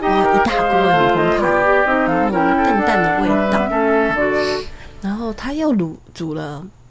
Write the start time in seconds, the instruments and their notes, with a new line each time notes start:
0.00 bassoon D#4, clarinet G4, oboe D#5, flute G5
0.23 oboe A#4
0.45 bassoon G#3, clarinet G#4, oboe C5, flute F5
0.69 clarinet G4
0.91 bassoon A3, clarinet F4
1.16 flute D#5
1.38 bassoon B3, oboe G4, flute D5
1.64 clarinet G4
1.85 bassoon C4, clarinet D#4, flute D#5
2.06 oboe A4, flute F5
2.30 bassoon C#4, clarinet E4, oboe A#4, flute G5
2.57 oboe A4
2.76 bassoon D4, clarinet D4, flute F#5
3.23 bassoon G3, oboe B4, flute E5
3.48 clarinet C#4
3.57 clarinet B3
3.68 bassoon A3, clarinet C#4, oboe A4
4.13 bassoon D3, clarinet F#4, flute D5